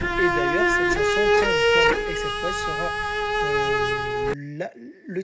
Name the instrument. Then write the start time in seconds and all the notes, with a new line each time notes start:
cello
0.00 F4
0.96 G#4
1.43 A#4
1.92 G#4